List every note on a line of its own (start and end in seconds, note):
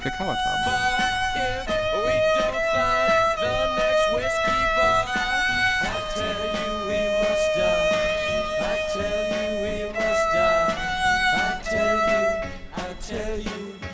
0.00 1.67 F#5
1.67 2.51 D#5
2.53 3.36 E5
3.36 4.20 D#5
4.21 5.06 E5
5.06 5.90 F#5
5.91 9.93 D#5
9.94 10.76 E5
10.76 11.60 F#5
11.65 12.49 E5